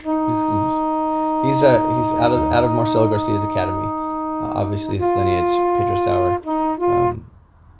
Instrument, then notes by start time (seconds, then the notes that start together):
saxophone
0.00 D#4
4.96 F4
6.43 D#4
6.77 F4